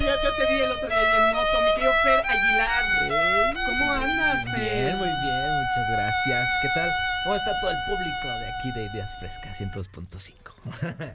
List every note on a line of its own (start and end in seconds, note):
0.00 0.89 D#5
0.89 1.33 E5
1.33 1.78 D#5
1.80 2.23 E5
2.23 2.68 G5
2.68 3.09 F#5
3.09 3.54 E5
3.55 3.99 F#5
4.01 4.45 G5
4.46 9.78 F#5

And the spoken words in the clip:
Ya, ya te vi el otro día ahí en moto, mi querido Fer Aguilar. ¿Cómo andas, Fer? Bien, muy bien, muchas gracias. ¿Qué tal? ¿Cómo está todo el público de aquí de Ideas Frescas 102.5?